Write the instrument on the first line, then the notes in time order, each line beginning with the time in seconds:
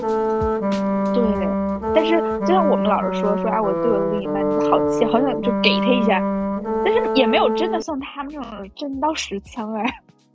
bassoon
0.00 A3
0.59 G3
1.81 A3
2.39 G3
2.99 F#3
3.61 E3
4.22 D3
5.41 G3
6.63 A3